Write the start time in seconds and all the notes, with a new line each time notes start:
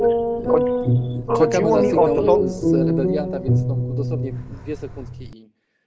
0.00 A#3
0.45 B3
0.85 B2
1.28 A#3
1.72 B3
1.95 A#3
2.18 G#3
2.38 F#3
2.62 E3
3.02 F#3
3.47 B2